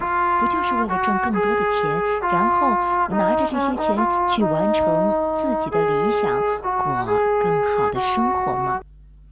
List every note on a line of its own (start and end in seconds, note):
0.00 0.88 F4
0.89 1.33 F#4
1.33 2.22 G#4
2.22 3.10 F4
3.10 3.52 D#4
3.52 3.74 C#4
3.77 3.97 D#4
3.97 4.40 F4
4.40 5.71 D#4
5.71 6.60 G#4
6.63 7.07 F#4
7.07 7.94 G#4
7.94 8.82 F#4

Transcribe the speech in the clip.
不就是为了赚更多的钱，然后拿着这些钱去完成自己的理想，过更好的生活吗？